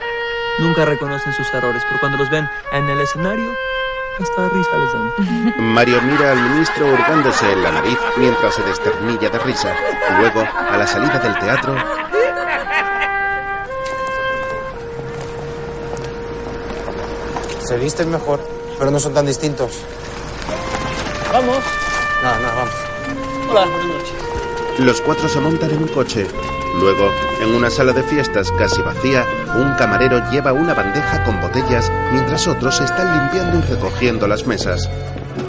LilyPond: \new Staff \with { instrumentName = "oboe" } { \time 4/4 \tempo 4 = 57 ais'4 gis'4. cis''8 c''4 | ais'4 gis'2 ais'4~ | ais'4 gis'4 f'4 dis'8 f'8 | g'4 c''4 ais'2~ |
ais'2.~ ais'8 c''8 | d''2 c''4 ais'4~ | ais'4 c''4. a'8 ais'8 c''8 | f'4 g'4 a'4 f'4 | }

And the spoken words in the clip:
Nunca reconocen sus errores, pero cuando los ven en el escenario, hasta risa les dan. Mario mira al ministro hurgándose en la nariz mientras se desternilla de risa. Luego, a la salida del teatro, Se visten mejor, pero no son tan distintos. Vamos. Nada, nada, vamos. Hola, buenas noches. los cuatro se montan en un coche. Luego, en una sala de fiestas casi vacía, un camarero lleva una bandeja con botellas mientras otros están limpiando y recogiendo las mesas.